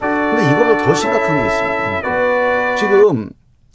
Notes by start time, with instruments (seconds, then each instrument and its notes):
0.00 tuba D4, trombone F#4, horn A4, trumpet D5
1.01 tuba C#4, trombone E4, trumpet E5
2.02 tuba B3, trombone F#4, horn B4, trumpet D5